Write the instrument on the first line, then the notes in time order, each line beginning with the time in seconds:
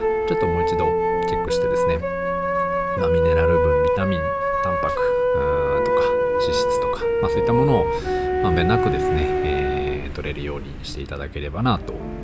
flute
0.00 A4
1.47 B4
2.00 C#5
2.98 B4
3.98 C#5
4.96 B4
7.00 A#4
8.01 F#4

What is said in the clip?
ちょっともう一度チェックしてですね、ま、ミネラル分ビタミンタンパクとか脂質とか、ま、そういったものをまんべんなくですね、えー、取れるようにしていただければなと思